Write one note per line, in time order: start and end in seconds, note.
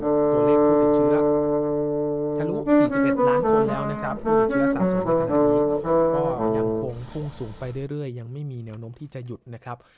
0.00 2.63 D3
2.65 2.89 D4
2.89 3.15 C#4
3.15 3.41 B3
3.41 3.65 A3
3.65 4.18 G#3
4.24 4.48 A3
4.48 4.74 C#4
4.78 5.04 F#3
5.04 5.27 E3
5.27 5.79 D3
5.83 6.35 E3
6.35 6.87 A2